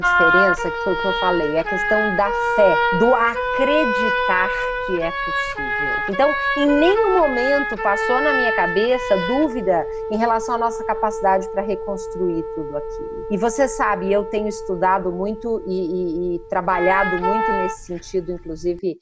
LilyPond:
\new Staff \with { instrumentName = "oboe" } { \time 4/4 \tempo 4 = 108 f'4 ais'2 gis'4 | ais'2 b'2~ | b'4 cis''4 gis'4 cis''4 | b'8 a'8 gis'4 a'2 |
b'4 a'2.~ | a'1~ | a'1~ | a'2 gis'4 a'4 | }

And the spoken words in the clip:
diferença, que foi o que eu falei, é a questão da fé, do acreditar que é possível. Então, em nenhum momento passou na minha cabeça dúvida em relação à nossa capacidade para reconstruir tudo aquilo. E você sabe, eu tenho estudado muito e, e, e trabalhado muito nesse sentido, inclusive